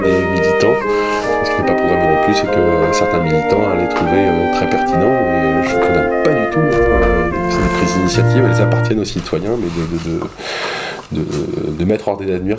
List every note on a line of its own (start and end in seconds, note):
0.00 0.81 G3
0.00 0.81 A#4
0.00 0.83 A#4
0.00 0.80 D#5
0.80 1.23 G#3
0.80 3.25 D#4
0.80 1.63 G#4
0.80 1.21 C5
1.22 1.61 A#3
1.22 1.62 D5
1.61 2.02 C4
1.61 2.44 G4
1.61 2.43 D#5
2.04 2.45 A#3
2.45 3.27 G#3
2.45 3.22 C5
2.45 4.06 F5
3.22 4.08 A#3
3.22 3.63 A#4
3.30 4.89 D4
3.66 4.05 G#4
4.05 4.87 B3
4.05 5.67 G4
4.05 4.87 G5
4.87 5.68 C4
4.87 6.50 C4
4.87 5.68 D#5
5.68 6.51 A3
5.68 8.95 F4
5.68 6.09 F5
6.10 6.51 D#5
6.50 7.31 A#3
6.50 7.31 D5
7.31 8.12 F3
7.31 8.13 A3
7.31 8.12 C5
8.13 8.94 A#2
8.13 8.94 D4
8.13 8.94 A#4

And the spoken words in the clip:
des militants. Ce qui n'était pas programmé non plus c'est que certains militants allaient trouver euh, très pertinent et euh, je ne condamne pas du tout hein, c'est des prises d'initiative. Elles appartiennent aux citoyens mais de, de, de, de, de mettre hors d'état de nuire